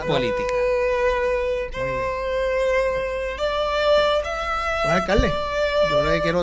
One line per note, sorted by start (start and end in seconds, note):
0.00 1.69 B4
1.72 3.37 C5
3.37 4.22 D5
4.24 5.08 E5
5.09 6.33 D5